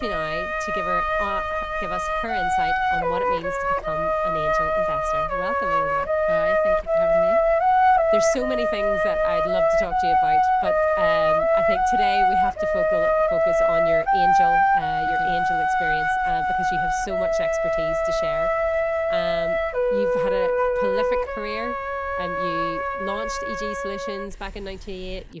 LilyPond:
\new Staff \with { instrumentName = "flute" } { \time 4/4 \tempo 4 = 79 dis''2. fis''4 | b'8 cis''8 dis''2 cis''4 | dis''4 e''4 fis''8 e''8 dis''4~ | dis''8 e''8 fis''4 dis''4 e''8 fis''8~ |
fis''8 dis''4 e''4 g''4 fis''8~ | fis''2~ fis''8 e''4.~ | e''2 b'2 | cis''1 | }